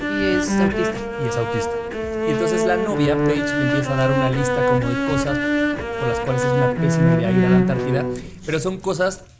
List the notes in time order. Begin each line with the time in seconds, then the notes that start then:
0.00 D4
0.47 G3
0.71 A3
0.94 A#3
1.93 A3
2.89 D3
3.36 D4
3.84 C4
4.34 B3
4.82 C#4
5.27 D4
5.79 A#3
6.27 B3
6.77 E3
7.23 F#3
7.69 B2